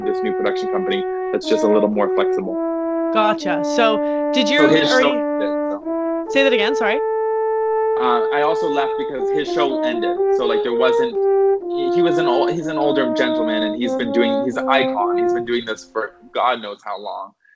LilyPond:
\new Staff \with { instrumentName = "horn" } { \time 4/4 \tempo 4 = 124 fis'2. dis'4 | fis'4 e'2 d'4~ | d'1 | e'4 a'2.~ |
a'2. g'8 f'8 | dis'8 f'8 g'8 gis'8 ais'4 g'4 | f'2 dis'2~ | dis'8 c'8 cis'4 c'4 f'4 | }